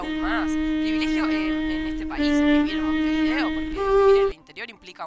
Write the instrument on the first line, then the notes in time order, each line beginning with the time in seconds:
viola
0.02 D#4
2.17 D4
2.67 D#4
3.75 G4